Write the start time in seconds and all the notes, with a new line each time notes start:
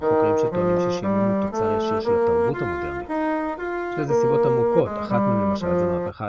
0.00 D#3
0.51 F3
1.01 G3
1.51 A3
2.04 A#3
2.52 F4
3.08 D#4
3.57 F4
4.07 A#3
4.84 G#3
5.08 G3
5.59 F3